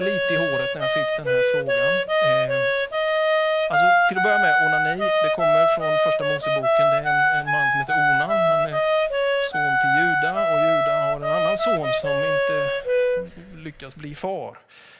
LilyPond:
\new Staff \with { instrumentName = "clarinet" } { \time 4/4 \tempo 4 = 145 cis''2 dis''4 b'4 | cis''4 dis''4 cis''4 dis''4~ | dis''4 f''4 fis''2 | dis''4 e''4 dis''4 cis''8 dis''8 |
e''4 fis''4 gis''4 fis''4 | e''4 dis''4 cis''4 fis''4~ | fis''4 e''2 dis''4 | e''8 dis''8 cis''2 b'4 | }